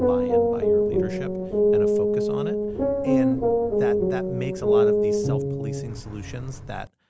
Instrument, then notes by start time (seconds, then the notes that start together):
tuba
0.00 B3
0.29 A#3
0.60 G#3
0.93 F#3
1.51 G#3
2.78 C#4
3.05 C4
3.41 A#3
3.70 G#3
3.99 F#3
4.62 G#3
5.24 C#3